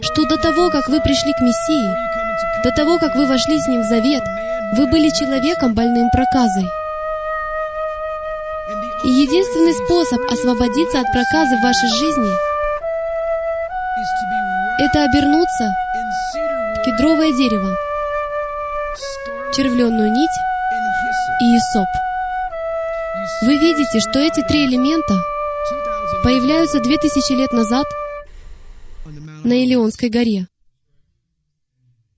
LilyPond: \new Staff \with { instrumentName = "flute" } { \time 4/4 \tempo 4 = 68 dis''4 e''2.~ | e''2~ e''8 fis''4 dis''8~ | dis''2~ dis''8 b'4.~ | b'8 g''4 d''4 e''4 fis''8~ |
fis''2~ fis''8 e''4 d''8~ | d''4. cis''4 fis''4.~ | fis''4. e''2~ e''8 | d''1 | }